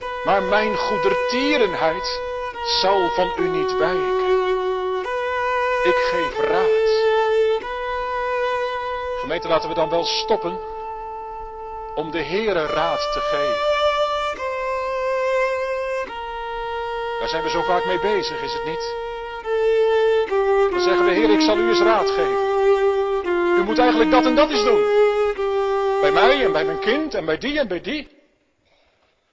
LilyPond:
\new Staff \with { instrumentName = "violin" } { \time 4/4 \tempo 4 = 71 b'2. ais'4 | fis'2 b'4. a'8~ | a'4 b'2 a'4~ | a'2. d''4~ |
d''4 c''2 ais'4~ | ais'2. a'4 | g'8 f'8 dis'8 f'8 g'4. f'8 | dis'4 gis'4 g'2 | }